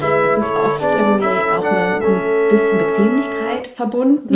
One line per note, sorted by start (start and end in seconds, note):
0.00 0.41 G#3
0.00 0.79 E4
0.00 0.41 B4
0.00 0.40 E5
0.41 0.80 A3
0.41 0.79 A4
0.41 0.81 C#5
0.79 1.20 B3
0.79 1.19 D4
0.79 1.19 G#4
0.79 1.20 D5
1.20 1.59 C#4
1.20 1.60 E4
1.20 3.62 A4
1.20 1.60 E5
1.59 1.99 D4
1.59 2.01 D4
1.59 2.00 F#5
2.00 3.61 A3
2.00 3.62 C#4
2.00 3.60 E5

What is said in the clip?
Es ist oft irgendwie auch mal mit bisschen Bequemlichkeit verbunden.